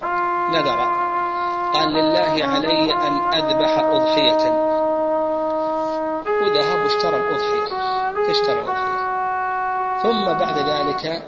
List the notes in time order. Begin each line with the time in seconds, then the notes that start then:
0.02 F4
1.92 D#4
2.40 C#4
2.64 D#4
2.89 F4
3.37 D#4
6.25 G#4
7.69 F#4
8.14 G#4
8.66 F#4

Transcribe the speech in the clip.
نذر قال لله علي أن أذبح أضحية. وذهب واشترى الأضحية اشترى الأضحية. ثم بعد ذلك